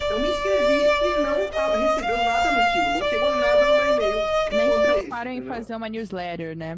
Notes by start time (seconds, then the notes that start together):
0.00 D5
1.52 D#5
2.02 F5
3.00 D5
4.00 D#5
4.50 D5